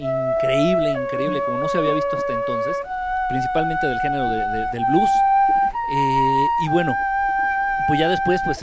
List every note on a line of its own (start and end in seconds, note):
0.00 0.94 E5
0.94 2.83 C#5
2.83 4.74 F#5
4.76 5.71 G5
5.72 6.66 A#5
6.66 8.56 G5